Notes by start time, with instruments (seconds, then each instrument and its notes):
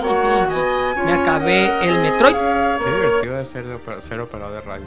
0.00 bassoon A#3, clarinet F#4, oboe C#5, flute F#5
0.48 bassoon B3, oboe D#5, flute G#5
0.95 bassoon C#4, clarinet F4, oboe C#5
1.38 clarinet A#4, oboe D#5, flute F#5
1.86 bassoon C4, clarinet G#4, flute G#5
2.32 bassoon C#4, oboe C#5, flute F5
2.77 bassoon A#3, clarinet A#4, flute C#5